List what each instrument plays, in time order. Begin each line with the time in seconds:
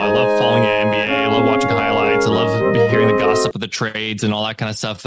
0.00 tuba G#3, trombone D#4, horn C5, trumpet G#5
1.07 trombone C#4, tuba C#4, horn G#4, trumpet F5
1.35 tuba C4
1.68 tuba A#3, horn A#4
1.99 tuba G#3
2.28 tuba F#3, trumpet D#5
2.58 tuba G3, trombone C4
2.73 trombone A#3
2.90 tuba G#3, trombone C4, horn G#4
3.20 tuba A3, horn F#4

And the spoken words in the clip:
I love following the NBA. I love watching highlights. I love hearing the gossip of the trades and all that kind of stuff.